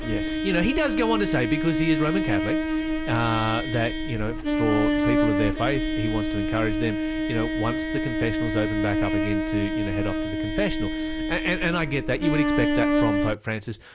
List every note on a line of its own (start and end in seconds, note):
0.00 4.43 D#4
4.43 5.55 D4
5.56 12.20 D#4
12.20 13.31 D4